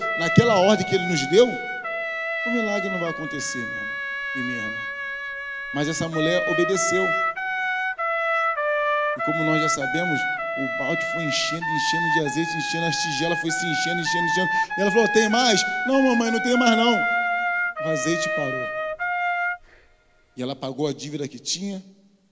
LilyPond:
\new Staff \with { instrumentName = "trumpet" } { \time 4/4 \tempo 4 = 98 e''4 fis''2 e''4~ | e''4 cis''2.~ | cis''2 dis''4 e''4 | fis''4 e''4 d''4 e''4 |
fis''4 e''2 a''4 | gis''2 fis''4 a''4 | gis''4 fis''4 gis''8 fis''8 f''4~ | f''4 dis''2 f''4 | }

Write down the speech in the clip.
naquela ordem que Ele nos deu, o milagre não vai acontecer, meu irmão e minha irmã. Mas essa mulher obedeceu. E como nós já sabemos, o balde foi enchendo, enchendo de azeite, enchendo as tigelas, foi se enchendo, enchendo, enchendo. E ela falou: Tem mais? Não, mamãe, não tem mais não. O azeite parou. E ela pagou a dívida que tinha,